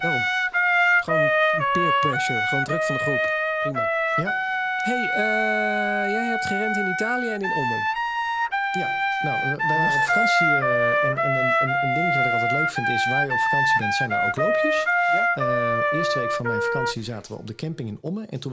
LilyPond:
\new Staff \with { instrumentName = "trumpet" } { \time 4/4 \tempo 4 = 113 fis''4 f''4 dis''4 cis''4 | fis''4 dis''2 e''4 | fis''1~ | fis''2 a''4 ais''4 |
g''2 a''4 f''4 | d''4 e''4 f''2 | g''4 a''4 g''8 f''8 dis''4 | f''4 d''2 ais'4 | }